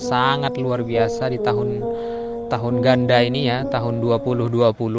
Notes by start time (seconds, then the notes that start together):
0.00 B3
0.93 A#3
1.36 G#3
1.80 A#3
2.69 B3
3.61 C#4